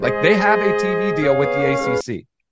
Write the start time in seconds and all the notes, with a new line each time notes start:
0.00 G#3 G#4 C5 D#5
1.21 C#4 C#5 F5
1.40 B3
1.59 A#3 C#4
1.80 G#3 B4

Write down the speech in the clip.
Like, they have a TV deal with the ACC.